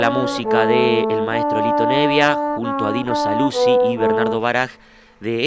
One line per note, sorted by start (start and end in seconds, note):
0.00 0.42 C#4
0.42 1.30 A3
1.30 2.61 D4
2.61 3.05 C#4
3.08 3.52 D4
3.52 3.94 B3
3.94 4.39 A3